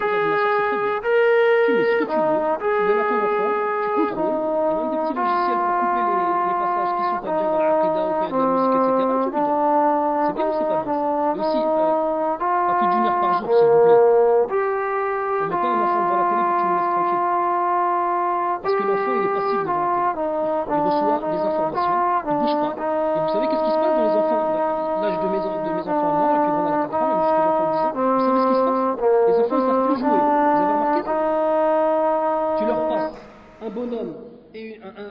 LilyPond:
\new Staff \with { instrumentName = "trombone" } { \time 4/4 \tempo 4 = 58 gis'4 ais'4 dis'8 gis'4. | dis'4 f'2 dis'4 | c'4 d'4 dis'8 d'8 dis'4 | f'4 ais4 g'4 f'4~ |
f'2 g'4 f'8 dis'8 | d'8 dis'8 f'8 d'8 dis'2~ | dis'4 d'4 dis'4 c'4 | ais8 c'8 d'4 dis'2 | }